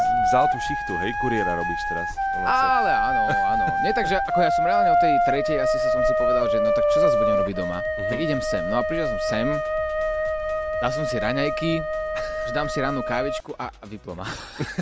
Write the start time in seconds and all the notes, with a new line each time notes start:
0.00 F#5
0.52 G#5
2.16 G5
4.28 F5
5.35 D#5
6.40 D5
7.52 D#5